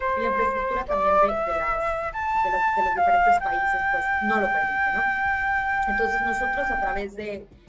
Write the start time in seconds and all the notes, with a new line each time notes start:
0.00 C5
0.87 D5
1.27 E5
2.12 A5
2.96 F5
3.39 G5